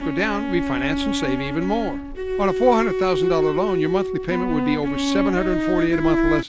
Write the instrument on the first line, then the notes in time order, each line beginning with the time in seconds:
viola
0.00 C#4
2.16 F#4
4.28 B3
4.83 C#4
5.35 D#4
5.90 E4